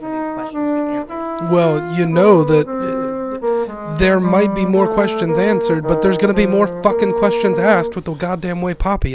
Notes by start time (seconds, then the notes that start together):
0.00 D#4
0.52 D4
1.08 E4
1.59 F4
2.10 B3
2.65 C4
3.41 A#3
3.66 G#3
4.22 G3
4.73 A3
5.26 A#3
5.82 D#3
6.32 F3
6.88 A#3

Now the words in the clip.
for these questions to be answered? Well, you know that uh, there might be more questions answered, but there's going to be more fucking questions asked with the goddamn way Poppy